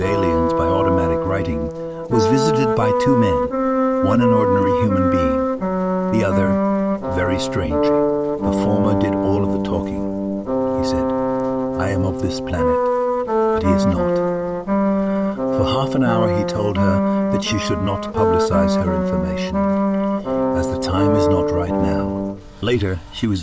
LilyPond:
\new Staff \with { instrumentName = "bassoon" } { \time 4/4 \tempo 4 = 86 e2. a4 | b4 c'4 b4 c'4 | fis4 g4 c4 d4 | g,2. c4~ |
c2 b4 a8 g8 | f4 g4 c4 f4 | g4 gis4 a8 g8 fis4 | g4 c4 d4 g,4 | }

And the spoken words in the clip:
aliens by automatic writing, was visited by two men, one an ordinary human being, the other very strangely. The former did all of the talking. He said, I am of this planet, but he is not. For half an hour he told her that she should not publicize her information, as the time is not right now, Later, she was